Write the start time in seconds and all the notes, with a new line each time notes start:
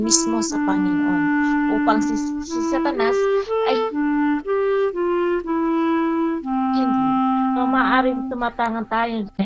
0.00 E4
0.48 D4
2.46 E4
2.94 G4
3.46 A4
3.91 D4
4.44 G4
4.92 F4
5.44 E4
6.41 C4